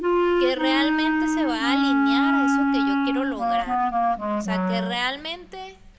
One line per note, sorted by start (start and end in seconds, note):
0.00 0.52 F4
0.55 1.58 D#4
1.58 3.37 C#4
3.37 3.63 A#3
3.65 3.90 B3
3.90 4.16 A#3
4.17 4.43 G#3
4.43 4.95 F#3